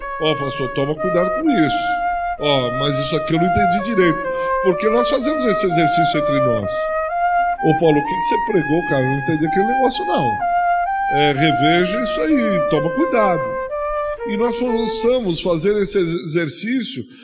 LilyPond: \new Staff \with { instrumentName = "flute" } { \time 4/4 \tempo 4 = 127 cis''2 dis''4 f''4~ | f''4 dis''2 f''4 | cis''4 c''4 d''4 dis''4 | f''4 d''4 dis''4 f''4 |
g''8 gis''8 ais''4 gis''2 | g''4 gis''4 f''4 g''4 | f''4 dis''4 d''4 c''4~ | c''4 d''4 ais'4 a'4 | }